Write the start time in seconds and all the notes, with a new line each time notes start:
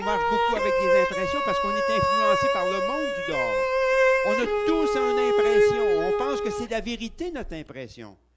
0.00 A#4
0.57 C5
1.11 C#5
3.32 C5
4.44 G#4